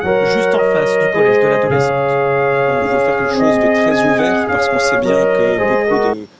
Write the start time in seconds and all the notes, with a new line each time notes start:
0.00 F#3 A#4 C#5 F#5
0.58 D#5
1.13 G#3 G#4 C5
1.69 C#3 C#5 F5
2.81 C#4
3.34 C4 D#5
3.91 G#5
4.18 F#5
4.47 C#4 C#5 F5
5.02 F#3 A#4 D#5
5.57 G#3 G#4 C5
5.87 F#4 A#4